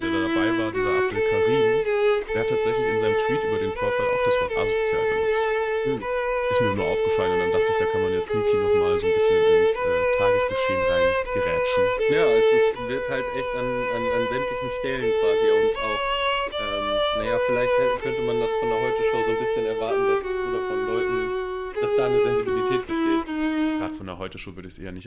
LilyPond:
\new Staff \with { instrumentName = "violin" } { \time 4/4 \tempo 4 = 80 e'4 fis'8 a'4 gis'8 a'4~ | a'4 b'4 a'2 | b'4 a'2 gis'4 | a'4 b'4 c''4 b'4 |
a'4 b'2. | a'4 cis''4 d''4 b'4 | a'2~ a'8 g'8 fis'4~ | fis'4 gis'4 fis'8 e'8 dis'4 | }